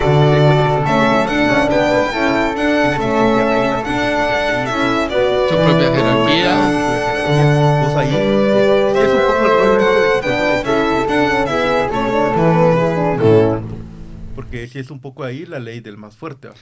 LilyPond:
<<
  \new Staff \with { instrumentName = "violin" } { \time 4/4 \tempo 4 = 141 d''2 e''4 fis''4 | g''2 fis''4 e''4~ | e''4 fis''2 e''4 | d''2 cis''4 fis''4~ |
fis''2. d''4~ | d''4 e''2 fis''4 | g''4 e''4 fis''4 e''4 | cis''4 b'2 a'4 | }
  \new Staff \with { instrumentName = "flute" } { \time 4/4 a'1 | b'4 a'2.~ | a'1 | b'2 a'2~ |
a'2. b'4~ | b'4 c''2. | b'4 a'2 gis'4 | a'2 gis'4 e'4 | }
  \new Staff \with { instrumentName = "horn" } { \time 4/4 fis'2 cis'4 d'4~ | d'4 e'4 d'4 cis'4~ | cis'4 d'2 e'4 | fis'4 e'2 d'4~ |
d'1 | g'2 a'2 | d'4 e'4 d'8 cis'8 b4 | cis'8 d'8 e'8 b8 e'8 d'8 cis'4 | }
  \new Staff \with { instrumentName = "double bass" } { \time 4/4 d2 a4 d'8 cis'8 | b4 cis'4 d'4 a4~ | a4 d'2 cis'4 | b4 e4 a4 d'4~ |
d'4 d2 g4~ | g4 c'8 b8 a8 g8 fis4 | b4 cis'4 d'4 e'4 | a4 e2 a,4 | }
>>